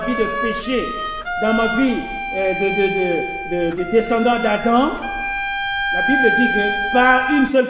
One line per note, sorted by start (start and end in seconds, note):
0.00 0.62 C#5
0.62 1.24 D#5
1.24 1.87 F5
1.87 3.74 G5
3.77 5.01 F5
5.01 7.50 G5